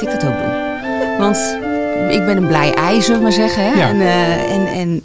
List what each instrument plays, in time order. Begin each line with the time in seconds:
0.00 tuba B3, viola D4, horn D5, trumpet G5
0.80 tuba C4, viola A4, horn E5, trumpet A5
1.21 trumpet G5
1.60 tuba D4, horn D5, trumpet F5
2.40 tuba E4, viola G4, horn C5, trumpet G5
3.17 viola F4, tuba F4, trumpet A5
3.98 tuba A#3, horn D5